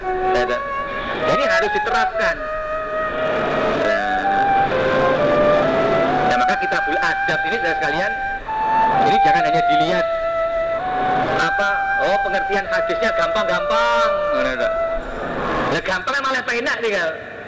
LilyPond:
\new Staff \with { instrumentName = "flute" } { \time 4/4 \tempo 4 = 128 fis'4 cis''4. dis''8 e''8 gis''8 | fis''8 e''8 dis''2. | e''8 fis''8 g''4 c''4 d''4 | e''4 fis''4 g''2~ |
g''2 a''4 g''4 | f''4 e''2 fis''4 | g''2. e''4~ | e''4 d''2 e''4 | }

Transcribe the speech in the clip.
Ya, ini harus diterapkan. Nah, nah maka kitabul adab ini saudara sekalian. Ini jangan hanya dilihat apa oh pengertian hadisnya gampang-gampang. Nah, gampang malah enak nih kalau